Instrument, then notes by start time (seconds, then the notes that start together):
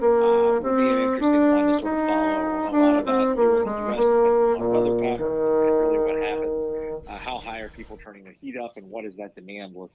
bassoon
0.00 A#3
0.62 C4
1.19 D4
1.83 D#4
2.71 D4
3.05 C4
3.36 A#3
3.64 G#3
3.95 A#3
4.57 A#2
5.18 D#3